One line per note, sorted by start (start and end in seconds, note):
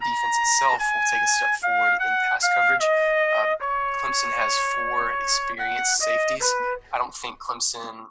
0.00 0.78 A#5
0.78 1.58 G#5
1.61 1.99 F5
1.99 2.39 F#5
2.41 2.79 F5
2.79 3.59 D#5
3.60 5.57 C#5
5.57 5.97 F#5
5.99 6.39 D#5
6.40 6.80 B4